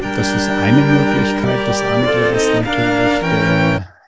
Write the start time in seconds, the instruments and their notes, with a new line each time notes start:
0.00 cello G3 D4, violin A#4 G5
1.43 cello G4, violin D5
2.03 cello C4 F4, violin A4
2.33 cello D#4, violin D#5
2.64 cello A#3 D4, violin A#4 F5
3.21 cello E3 C#4, violin G5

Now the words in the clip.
Das ist eine Möglichkeit. Das andere ist natürlich der